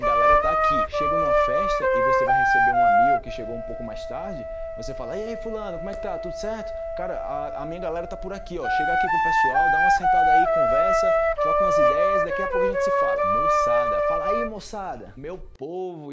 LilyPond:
\new Staff \with { instrumentName = "flute" } { \time 4/4 \tempo 4 = 132 d''4 dis''4 d''2 | c''4 g''4 f''4 e''4~ | e''1~ | e''1~ |
e''2. fis''4 | a''4 g''4 fis''4 e''4~ | e''4 d''2 cis''8 b'8 | cis''4 d''2. | }